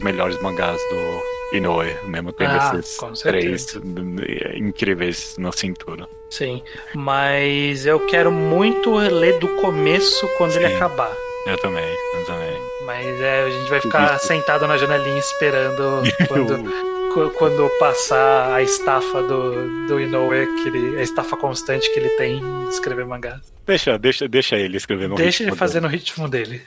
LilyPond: \new Staff \with { instrumentName = "violin" } { \time 4/4 \tempo 4 = 83 b'2. a'4~ | a'1~ | a'2. g'4~ | g'8 b'8 g'4 c''4 b'4~ |
b'2 cis''2~ | cis''2. fis'4 | b'4 a'8 g'8 fis'4 e'4~ | e'2 a'4 fis'4 | }